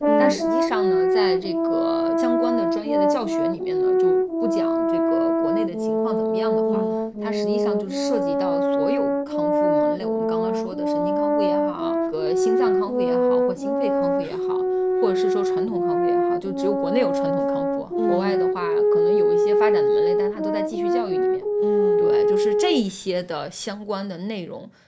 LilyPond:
\new Staff \with { instrumentName = "horn" } { \time 4/4 \tempo 4 = 84 d'8 e'8 fis'4 e'2 | d'8 e'8 fis'4 e'2 | a2 gis4 cis'4~ | cis'4 d'4 a4 d'4~ |
d'8 e'8 fis'4 b4 cis'4 | fis'2 f'4 cis'4~ | cis'4 f'8 fis'8 gis'2~ | gis'8 dis'8 f'8 fis'8 gis'2 | }